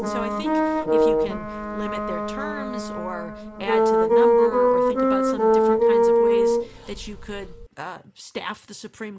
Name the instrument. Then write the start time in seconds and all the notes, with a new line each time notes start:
bassoon
0.00 G#3
0.43 D#4
0.85 D#3
1.27 G#3
3.65 A3
4.08 A#3
4.50 B3
4.94 C4
5.36 A3
5.78 A#3